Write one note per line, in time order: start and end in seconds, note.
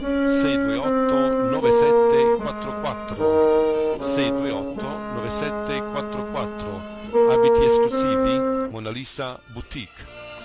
0.00 0.79 C#4
0.82 1.60 C4
1.60 2.38 A#3
2.38 3.17 G#3
3.17 3.96 D#3
3.98 4.75 C#3
4.75 7.12 G#3
7.12 7.89 A#3
7.89 8.68 C4